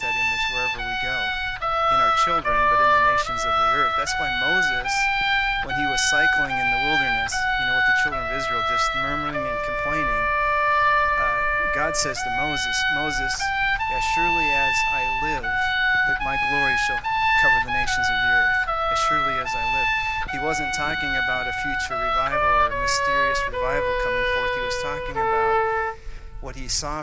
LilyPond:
\new Staff \with { instrumentName = "oboe" } { \time 4/4 \tempo 4 = 74 a''4 fis''4 e''4 d''4 | e''4 fis''4 g''4 fis''4 | g''4 fis''4 e''4. d''8~ | d''2. fis''4~ |
fis''8 g''8 a''2 fis''4 | gis''4 a''8. gis''16 fis''4 e''4 | a''4 fis''2 e''8 d''8 | cis''4 b'2 a'4 | }